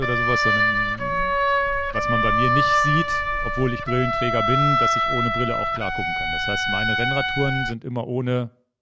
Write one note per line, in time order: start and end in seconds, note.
0.01 0.98 D5
0.98 1.94 C#5
1.94 3.86 D5
3.86 5.80 E5
5.80 7.72 F#5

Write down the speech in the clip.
oder sowas, sondern was man bei mir nicht sieht, obwohl ich Brillenträger bin, dass ich ohne Brille auch klar gucken kann. Das heißt, meine Rennradtouren sind immer ohne